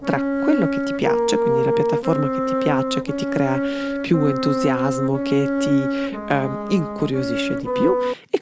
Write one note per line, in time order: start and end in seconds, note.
0.00 1.02 C#4
1.03 2.02 A#3
2.02 3.03 C4
3.06 4.08 C#4
4.11 5.11 C4
5.11 6.11 C#4
6.11 7.10 G#3
7.10 7.61 C#4
7.64 8.14 B3